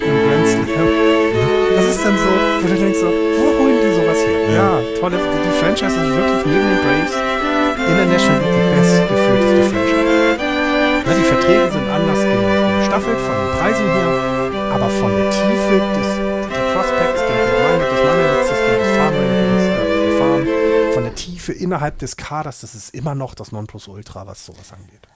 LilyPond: <<
  \new Staff \with { instrumentName = "violin" } { \time 4/4 \tempo 4 = 91 a'4 cis''4 dis''4 e''4 | cis''2.~ cis''8. d''16~ | d''8. e''4 g''4 e''4 f''16~ | f''16 e''8 d''2 e''8 f''8 g''16~ |
g''8. e''4 d''2 e''16~ | e''2 d''2~ | d''4 e''4 f''4 e''4 | f''8 e''8 d''2 c''4 | }
  \new Staff \with { instrumentName = "violin" } { \time 4/4 e'4 a'2 b'4 | a'2.~ a'8. g'16~ | g'2.~ g'8. c''16~ | c''4.~ c''16 b'4 c''4 d''16~ |
d''8. c''4 b'2 c''16~ | c''2 b'2~ | b'4 c''2.~ | c''2 b'4 a'4 | }
  \new Staff \with { instrumentName = "viola" } { \time 4/4 cis'4 e'4 fis'4 e'4~ | e'2.~ e'8. d'16~ | d'8. c'4 d'4 c'8 d'8 c'16~ | c'8. a'4 g'8 f'8 e'4 d'16~ |
d'8. e'8 f'8 g'2~ g'16~ | g'1~ | g'2 a'4 g'4 | a'2 e'2 | }
  \new Staff \with { instrumentName = "cello" } { \time 4/4 a,4 a4 gis8 fis8 gis4 | a2.~ a8. b16~ | b8. c'4 b4 c'8 b8 a16~ | a16 g8 f4 g4 a4 b16~ |
b8. c'4 g2 c16~ | c2 g2~ | g4 c'8 b8 a8 b8 c'8 b8 | a8 g8 fis4 gis4 a4 | }
>>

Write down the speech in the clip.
Mit dem Grand Slam. Mhm. Das ist dann so, wo du denkst so, wo holen die sowas her? Ja, ja tolle, die Franchise ist wirklich neben den Braves in der National League die bestgeführteste Franchise. Na, die Verträge sind anders ge, gestaffelt von den Preisen her, aber von der Tiefe des, der Prospects, der, der Miner, des Minor League System, des Farm Rankings, äh, also der Farm, von der Tiefe innerhalb des Kaders, das ist immer noch das Nonplusultra, was sowas angeht.